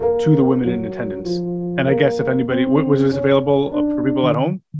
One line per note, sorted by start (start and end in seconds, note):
0.00 0.61 A#3
0.64 1.25 F#3
1.25 1.86 F3
1.86 2.48 A#3
2.48 3.10 C4
3.10 3.71 C#4
3.71 4.33 D4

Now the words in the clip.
to the women in attendance? And I guess if anybody was this available uh, for people at home